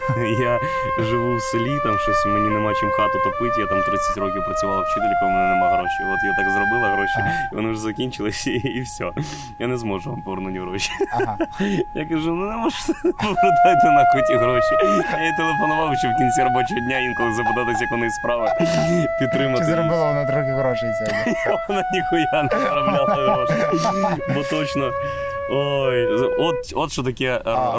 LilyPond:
\new Staff \with { instrumentName = "flute" } { \time 4/4 \tempo 4 = 72 c''2 d''4 c''4 | d''4 dis''4 f''4 g''4~ | g''4 gis''2.~ | gis''1 |
f''4 dis''4 gis''4 fis''4 | gis''2 e''2~ | e''2 fis''4 d''4~ | d''4 cis''2 b'4 | }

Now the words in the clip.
Я живу в селі, там щось мені нема чим хату топити. Я там 30 років працювала вчителькою, у мене нема грошей. От я так зробила гроші, Ага. і вони вже закінчилися, і, і все. Я не зможу вам повернути гроші. Ага. Я кажу, ну не можете повертайте нахуй ті гроші. Я їй телефонував, що в кінці робочого дня інколи запитатися, як у неї справи, підтримати. Чи заробила вона трохи грошей сьогодні? Вона ніхуя не заробляла гроші. Бо точно. Ой, от, от що таке е, А.